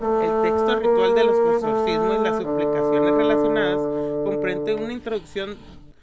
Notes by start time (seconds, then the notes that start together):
0.00 A3
0.81 A#3
1.60 A3
2.42 D3